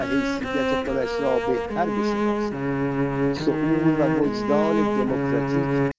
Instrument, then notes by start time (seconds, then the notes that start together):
cello
0.00 C#4
0.43 C4
0.86 A#3
1.69 G#3
2.52 C#3
3.38 D#3
4.23 G#3
5.07 C#3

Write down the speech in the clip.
حیثیت خودش را بهتر بشناسد. شعور و وجدان دموکراتیک